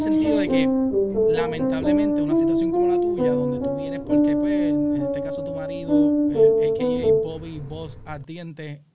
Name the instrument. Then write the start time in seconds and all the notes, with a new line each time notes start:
tuba
0.00 D#4
0.23 D4
0.48 C4
0.91 G3
1.14 A3
1.35 A#3
1.59 C4
1.83 D4
2.28 E4
2.72 F4
3.18 B3
3.60 C#4
4.08 D4
4.98 C#4
5.88 D4
6.35 A3
6.79 B3
7.02 A3